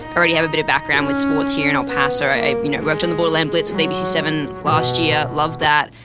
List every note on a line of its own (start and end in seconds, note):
0.00 0.94 D#4
0.95 1.87 C#4
1.87 2.33 B3
2.33 2.80 A#3
2.80 3.74 G#3
3.74 4.68 F#3
4.69 5.62 B2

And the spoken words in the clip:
I already have a bit of background with sports here in El Paso. I you know worked on the Borderland Blitz with ABC7 last year. Loved that.